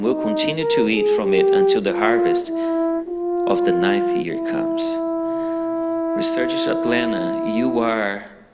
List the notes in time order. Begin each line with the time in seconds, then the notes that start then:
0.00 D#4
0.58 A#4
0.93 G#4
1.20 G4
1.83 F4
2.44 E4
3.06 F4
4.27 E4